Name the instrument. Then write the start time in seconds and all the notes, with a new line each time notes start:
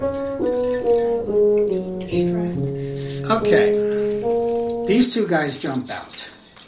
tuba
0.00 C#4
0.41 B3
0.83 A#3
1.27 G#3
1.68 F#3
2.12 F3
2.54 C#3
3.40 G#3
4.22 A#3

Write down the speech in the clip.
Would be distracted. Okay. These two guys jump out.